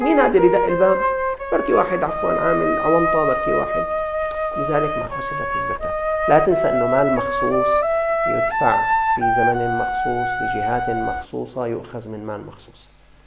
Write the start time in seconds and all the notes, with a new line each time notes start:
0.00 G#4
0.36 A#4
0.68 C5
1.38 C#5
2.06 D#5
5.09 C#5
5.79 D#5
6.49 E5
7.16 C#5
7.50 D5
7.82 E5
8.50 A5
9.20 G5
9.53 F#5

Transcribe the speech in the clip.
مين هذا اللي دق الباب؟ بركي واحد عفوا عامل عونطه بركي واحد. لذلك ما حسبت الزكاة. لا تنسى إنه مال مخصوص يدفع في زمن مخصوص لجهات مخصوصة يؤخذ من مال مخصوص.